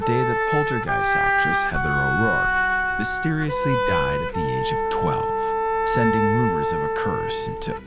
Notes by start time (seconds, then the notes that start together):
0.00 A4
0.86 G4
1.72 F#4
3.48 B4
4.33 A4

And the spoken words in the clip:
day that Poltergeist actress Heather O'Rourke mysteriously died at the age of 12, sending rumors of a curse into